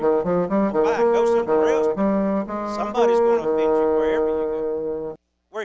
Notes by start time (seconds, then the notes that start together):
0.00 D#3
0.23 F3
0.48 G3
0.72 D#3
0.95 A#3
1.46 D#3
1.95 G3
2.47 G#3
2.94 A#3
3.41 D#3